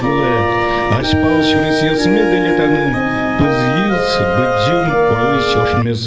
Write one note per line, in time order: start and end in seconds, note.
0.00 1.00 A#3
0.00 0.97 F4
0.00 0.97 D5
0.00 0.99 A#5
0.99 1.95 D#4
0.99 2.93 A#4
0.99 1.98 G5
1.95 2.92 D4
1.95 2.91 F4
1.95 3.42 G#5
2.91 3.42 C4
2.91 3.87 D#4
2.91 4.86 D#5
3.42 3.91 A#3
3.42 3.88 G5
3.88 4.86 G#3
3.88 4.86 C5
3.88 5.81 F5
4.86 5.82 A#3
4.86 5.31 A#4
4.86 5.82 D5
5.31 5.80 G#4